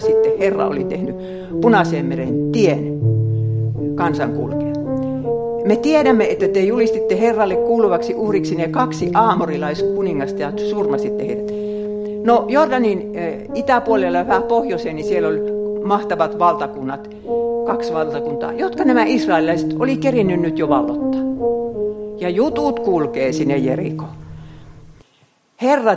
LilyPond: \new Staff \with { instrumentName = "tuba" } { \time 4/4 \tempo 4 = 80 a8 g8 fis4 e4 d4 | a,4 d4 d'8 c'8 ais4 | a8 g8 a4 ais4 dis4 | f4 g4 gis2~ |
gis2 cis'8 c'8 ais4 | gis2. ais4~ | ais4 dis'4 dis4 dis'8 d'8 | c'8 ais8 gis4 ais4 dis4 | }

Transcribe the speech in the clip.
sitten Herra oli tehnyt Punaiseen meren tien kansan kulkea. Me tiedämme, että te julistitte Herralle kuuluvaksi uhriksi ne kaksi aamorilaiskuningasta ja surmasitte heidät. No Jordanin eh, itäpuolella ja vähän pohjoiseen, niin siellä oli mahtavat valtakunnat, kaksi valtakuntaa, jotka nämä israelilaiset oli kerinnyt nyt jo vallottaa. Ja jutut kulkee sinne Jeriko. Herra